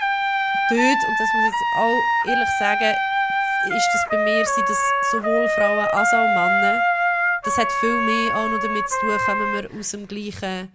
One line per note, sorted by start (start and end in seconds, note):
0.00 0.74 G5
0.76 1.51 A5
1.52 2.26 A#5
2.26 3.69 G5
3.69 4.06 F5
4.09 4.46 D#5
4.46 5.20 C#5
5.23 5.96 D#5
5.96 7.42 F5
7.42 8.90 C#5
8.90 9.64 C5